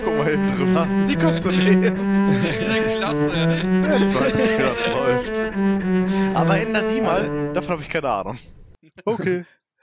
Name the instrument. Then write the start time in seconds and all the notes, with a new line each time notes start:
cello
0.00 A3
0.33 G3
0.55 F#3
0.85 G3
1.13 E3
1.43 F#3
1.94 G3
2.51 A3
3.05 D3
3.33 E3
3.61 F#3
3.87 G3
4.17 A3
4.70 A#3
4.96 B3
5.25 A3
5.53 G3
5.82 F#3
6.08 G3
6.35 E3
6.62 A3
7.16 D3